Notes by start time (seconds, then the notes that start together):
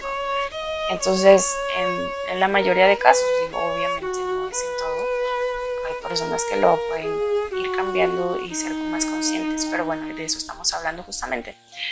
0.00 C#5
0.50 D#5
0.99 C#5
2.51 A#4
2.99 B4
3.52 C#5
4.01 F#4
4.51 B4
6.00 A#4
7.01 G#4
7.51 F#4
8.48 D#4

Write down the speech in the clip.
¿no? Entonces, en, la mayoría de casos, digo, obviamente no es en todo, hay personas que lo pueden ir cambiando y ser más conscientes, pero bueno, de eso estamos hablando justamente.